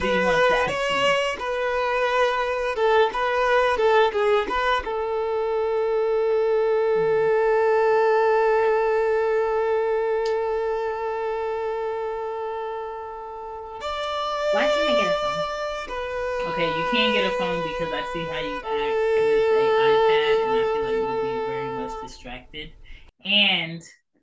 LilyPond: \new Staff \with { instrumentName = "violin" } { \time 4/4 \tempo 4 = 87 b'4 cis''4 b'2 | a'8 b'4 a'8 gis'8 b'8 a'4~ | a'1~ | a'1~ |
a'1 | d''2. b'4~ | b'2. a'4~ | a'1 | }